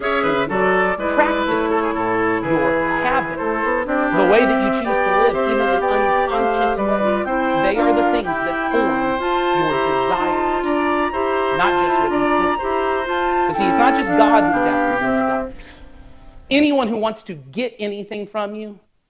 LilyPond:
<<
  \new Staff \with { instrumentName = "flute" } { \time 4/4 \tempo 4 = 124 e''4 d''2 cis''4~ | cis''4 b'2 c''4 | d''8 e''16 f''16 e''4 g''4 e''8 f''8 | g''4 f''4 d''4 g''4 |
f''4 g''2 a''4 | ais''4 a''4 ais''2 | a''4 ais''2 a''4 | g''4 f''2 e''4 | }
  \new Staff \with { instrumentName = "oboe" } { \time 4/4 cis''8 b'8 a'4 b'4. a'16 gis'16 | a'4 gis'2 a'4 | g'2 d''4 c''4 | d''4 c''4 b'4 c''4 |
ais'4 g'4 c''2~ | c''2 d''4 c''4~ | c''4 d''4 c''2 | a'2 g'2 | }
  \new Staff \with { instrumentName = "clarinet" } { \time 4/4 gis'4 fis'4 e'2~ | e'1 | d'4 c'4 g'2~ | g'2~ g'8 f'8 e'4 |
f'4 e'2 f'4 | g'4 f'2 g'4 | f'2 g'4 f'4 | e'4 d'2 c'4 | }
  \new Staff \with { instrumentName = "bassoon" } { \time 4/4 cis'4 fis4 gis4 a4 | a,4 e2 a8 b8 | c'8 b8 c'4 b4 c'4 | b4 a4 g4 c'4 |
d'4 e'4 c'4 f'4 | e'4 dis'4 d'4 e'4 | f'8 e'8 d'4 e'4 f'4 | cis'4 d'4 b4 c'4 | }
>>